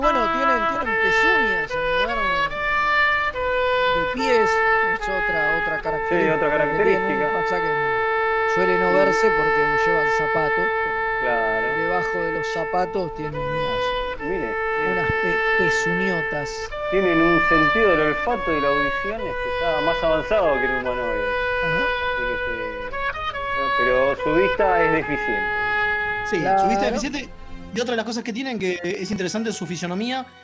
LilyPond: \new Staff \with { instrumentName = "oboe" } { \time 4/4 \tempo 4 = 72 e'4 a'4 b'8 cis''8 d''4 | b'4 a'4 gis'4 a'4~ | a'1~ | a'1 |
b'4 a'2. | d''2 cis''4 b'4~ | b'8 gis'8 b'2~ b'8 cis''16 dis''16 | cis''4 b'8 a'8 gis'2 | }